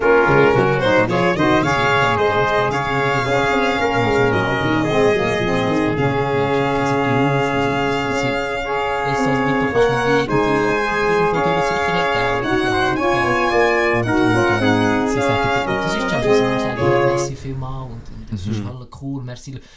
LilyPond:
<<
  \new Staff \with { instrumentName = "violin" } { \time 4/4 \tempo 4 = 111 ais'4. c''8 cis''8 dis''8 f''4 | dis''4 f''2. | dis''2. f''4~ | f''1~ |
f''2 fis''4 gis''4~ | gis''4 f''2 fis''4 | gis''2 fis''2 | f''4 dis''2 cis''4 | }
  \new Staff \with { instrumentName = "trumpet" } { \time 4/4 f'4 fis'4 gis'8 c''8 cis''4 | c''4 cis''4 gis'4 ais'4~ | ais'4 gis'2.~ | gis'1 |
cis''2. c''4~ | c''4 cis''2~ cis''8 c''8 | cis''4 d''4 ais'4 gis'4~ | gis'4 ais'4 gis'2 | }
  \new Staff \with { instrumentName = "saxophone" } { \time 4/4 cis'4. dis'8 f'8 fis'8 gis'4~ | gis'2 cis'2~ | cis'4 c'8 ais8 c'4 cis'4~ | cis'1 |
gis'2 ais'4 dis'4 | gis'2. fis'4 | f'2 fis'8 f'8 dis'4 | cis'4. c'16 ais16 c'4 f'4 | }
  \new Staff \with { instrumentName = "tuba" } { \time 4/4 ais8 gis8 fis4 f8 dis8 cis4 | gis4 cis4 cis'8 c'8 ais8 gis8 | fis8 dis8 gis8 fis8 f8 dis8 cis4~ | cis2. cis'4~ |
cis'4 c'4 ais4 gis4~ | gis4 cis'2 dis'4 | cis'8 b8 ais4 dis'8 cis'8 c'4 | cis'4 fis4 gis4 cis4 | }
>>